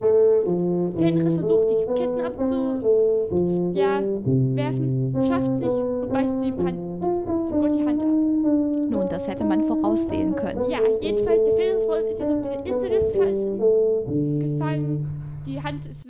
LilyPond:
\new Staff \with { instrumentName = "tuba" } { \time 4/4 \tempo 4 = 128 a4 f4 e4 a4 | b4 c'4 a4 f4 | g4 c2 c'4 | b4 c'4 f4 f'8 e'8 |
d'4 dis'4 d'4 cis'4 | dis'4 e'8 dis'8 cis'8 b8 a8 gis8 | a2 d'8 cis'8 b8 a8 | g4 a4 d2 | }